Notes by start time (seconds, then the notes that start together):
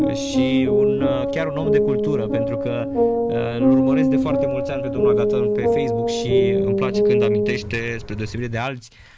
0.00 C#4
0.33 C4
0.65 G#3
1.00 C#4
1.63 G#3
2.29 C#4
2.95 A#3
3.59 C4
4.29 C#4
4.95 G#3
5.62 A#3
6.28 G3
6.92 G#3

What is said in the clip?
și un, chiar un om de cultură, pentru că îl urmăresc de foarte mulți ani pe domnul Agaton pe Facebook și îmi place când amintește, spre deosebire de alți